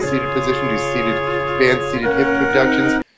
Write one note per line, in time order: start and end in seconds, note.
0.00 2.02 C#3
0.00 2.02 F4
0.00 2.00 G#4
0.00 2.01 C#5
2.01 2.52 A#3
2.01 2.51 C#4
2.01 3.02 A#4
2.01 3.01 F#5
2.51 3.02 C4
2.51 3.01 D#4